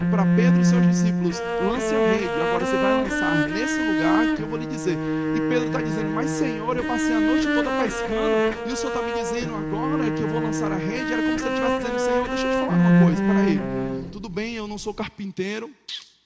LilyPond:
\new Staff \with { instrumentName = "cello" } { \time 4/4 \tempo 4 = 137 f2. ais4 | a4 ais4 c'4 d'4 | dis'2 dis2~ | dis2.~ dis8 dis'8~ |
dis'4 d'8 c'8 ais8 a4 ais8~ | ais4. dis2~ dis8~ | dis4 dis'4 c'4 b4 | c'4 f4 g4 c4 | }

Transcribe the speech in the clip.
para Pedro e seus discípulos, lance a rede. Agora você vai lançar nesse lugar que eu vou lhe dizer. E Pedro está dizendo, mas Senhor, eu passei a noite toda pescando, e o Senhor está me dizendo agora que eu vou lançar a rede. Era como se ele estivesse dizendo, Senhor, deixa eu te falar uma coisa, peraí, tudo bem, eu não sou carpinteiro,